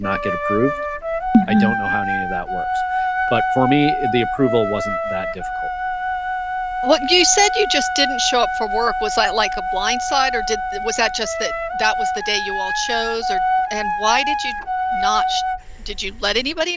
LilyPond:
\new Staff \with { instrumentName = "flute" } { \time 4/4 \tempo 4 = 123 d''2 e''8 fis''8 g''4~ | g''4 fis''2.~ | fis''4 e''2 fis''4~ | fis''1~ |
fis''1~ | fis''2. e''4 | fis''4 gis''2 fis''4 | gis''2 fis''2 | }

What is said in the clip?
not get approved. I Mhm. don't know how any of that works. But for me, the approval wasn't that difficult. What you said you just didn't show up for work. Was that like a blindside or did was that just that that was the day you all chose or and why did you not sh- did you let anybody